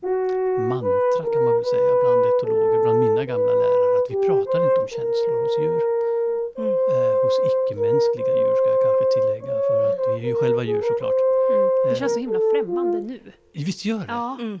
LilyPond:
\new Staff \with { instrumentName = "horn" } { \time 4/4 \tempo 4 = 147 fis'2 b'4 ais'4 | b'2 a'2 | b'2 g'4 c''4 | ais'1 |
c''2. ais'4 | c''2. cis''4~ | cis''8 c''8 ais'4 gis'8 ais'8 c''4~ | c''4. ais'8 a'4 f'4 | }